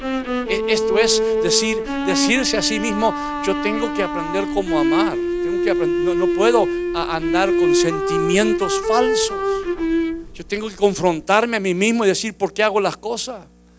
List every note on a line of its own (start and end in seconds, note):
0.00 0.23 C4
0.25 0.45 B3
0.45 1.85 A3
1.86 2.32 C#4
2.33 4.65 D4
4.66 5.10 E4
5.10 7.19 F4
7.21 7.44 E4
7.44 7.89 F4
7.89 8.35 G4
8.40 8.60 F4
8.60 8.83 G4
8.83 9.28 A4
9.28 9.63 G4
9.64 9.76 F4
9.78 10.24 E4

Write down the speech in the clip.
E, esto es decir, decirse a sí mismo, yo tengo que aprender cómo amar, tengo que aprender, no, no puedo andar con sentimientos falsos. Yo tengo que confrontarme a mí mismo y decir, ¿por qué hago las cosas?